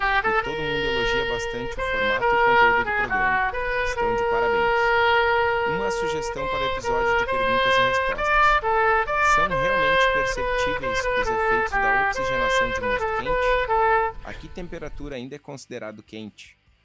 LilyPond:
\new Staff \with { instrumentName = "oboe" } { \time 4/4 \tempo 4 = 136 g'8 a'8 ais'2. | c''4 ais'4. gis'8 fis'4 | b'4 ais'2.~ | ais'2~ ais'8 c''4 ais'8~ |
ais'8 c''2 d''4 a'8~ | a'8 d''4 c''2 b'8~ | b'8 c''8 b'8 a'4 g'4 c''8~ | c''4 b'8 a'8 b'4 a'4 | }